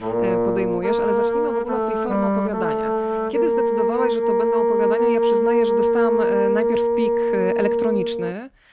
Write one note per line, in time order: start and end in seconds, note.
0.00 0.82 A#2
0.82 1.65 A#3
1.67 2.08 A3
2.08 2.49 G3
2.52 3.31 A3
3.31 8.31 A#3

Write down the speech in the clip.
e, podejmujesz, ale zacznijmy w ogóle od tej formy opowiadania. Kiedy zdecydowałaś, że to będą opowiadania? Ja przyznaję, że dostałam najpierw plik elektroniczny.